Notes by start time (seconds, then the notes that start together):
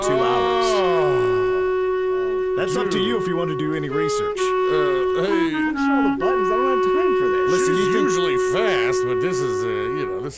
0.01 F#4
3.89 G#4
4.35 F#4
5.27 E4
5.50 D#4
5.72 C#4
6.17 F#4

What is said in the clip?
two hours. Well, That's up to dude. you if you want to do any research. Uh, hey, pushing all the buttons. I don't have time for this. Listen, she's do you think- usually fast, but this is, uh, you know, this